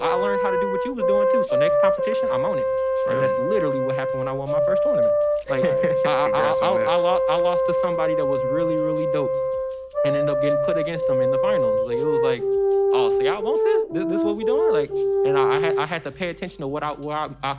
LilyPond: \new Staff \with { instrumentName = "horn" } { \time 4/4 \tempo 4 = 121 b'2 c''4 d''4 | c''1~ | c''4 d''2 c''4~ | c''1~ |
c''1 | d''2 c''2 | ais'4 g'2 a'4 | e'4 a'4 g'2 | }